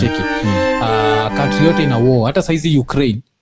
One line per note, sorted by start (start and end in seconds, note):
0.00 0.84 D#4
0.00 0.20 D#4
0.00 0.43 A#4
0.00 0.43 G5
0.20 0.42 D4
0.43 0.87 C4
0.43 0.86 C5
0.43 0.85 A5
0.84 2.12 D4
0.84 1.27 D4
0.84 1.28 A4
0.84 1.29 F#5
1.27 2.13 G3
1.27 2.14 B4
1.27 2.14 G5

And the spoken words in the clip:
cheki Mm. uh, country yote ina war hata saizi ukraine